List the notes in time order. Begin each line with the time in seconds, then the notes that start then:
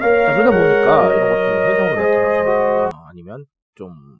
0.00 A#3 A#4 C#5 F5
0.50 G#3 F#5
0.98 F#3 D#5
1.95 G#3 G#4 C5
2.45 F#4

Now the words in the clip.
자 그러다 보니까 이런 것들이 뭐 현상으로 나타나거나 아, 아니면 좀